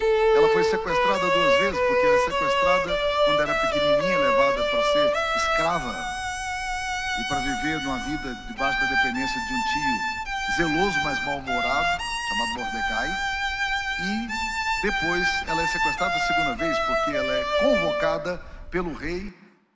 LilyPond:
\new Staff \with { instrumentName = "violin" } { \time 4/4 \tempo 4 = 105 a'4. b'8 cis''4 b'4 | cis''4 d''4 e''8 d''8 cis''4 | d''4 e''4 fis''2~ | fis''2. g''4 |
a''2 g''2 | f''4 ais''4 g''2~ | g''4 a''4 g''4 a''4 | f''4 e''4 d''2 | }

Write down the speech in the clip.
ela foi sequestrada duas vezes, porque ela é sequestrada quando era pequenininha, levada para ser escrava e para viver numa vida debaixo da dependência de um tio zeloso, mas mal-humorado, chamado Mordecai. E depois ela é sequestrada a segunda vez, porque ela é convocada pelo rei,